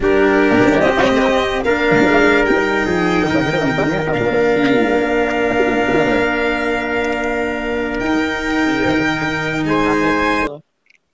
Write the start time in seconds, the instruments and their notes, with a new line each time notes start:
0.00 tuba G3, cello D4, trumpet G4, violin A#4
0.80 tuba C4, cello C4, violin D#5
1.64 tuba A#3, cello D4, trumpet A#4, violin F5
2.08 tuba G#3
2.44 tuba G3, cello D#4, violin G5
2.85 tuba F3, trumpet G#4
3.28 tuba D#3, trumpet A#4
4.09 tuba A#3, cello D4, violin F5
7.99 tuba D#4, cello D#4, violin G5
8.84 tuba D#3
9.64 tuba G#3, trumpet C5, violin G#5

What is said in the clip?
Akhirnya terus akhirnya ujungnya aborsi. Kasihan bener ya. sebetulnya Iya, apa Anaknya sih itu, itu.